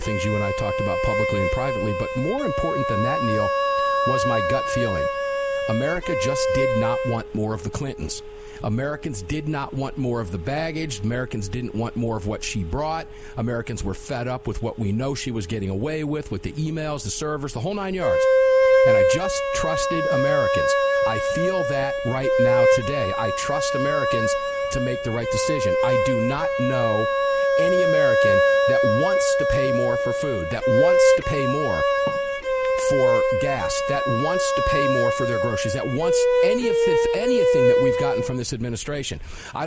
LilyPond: \new Staff \with { instrumentName = "violin" } { \time 4/4 \tempo 4 = 50 c''2 cis''2~ | cis''4 c''4 gis'2~ | gis'1~ | gis'2. c''4 |
cis''2~ cis''8 c''8 cis''4~ | cis''4 c''4 cis''2~ | cis''4. c''8 cis''4 c''4 | cis''2 b'8 ais'8 b'4 | }